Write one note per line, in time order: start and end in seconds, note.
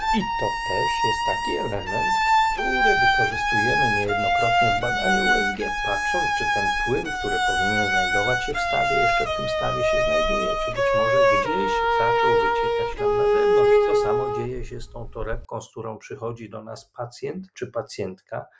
0.00 0.19 A5
0.20 1.86 A#5
1.86 2.57 A5
2.57 3.31 G5
3.31 4.05 G#5
4.08 4.81 F5
4.81 5.55 F#5
5.59 7.04 G#5
7.04 8.53 F#5
8.54 9.25 F5
9.25 10.73 D#5
10.75 11.44 C#5
11.44 12.92 A#4
12.97 14.45 G#4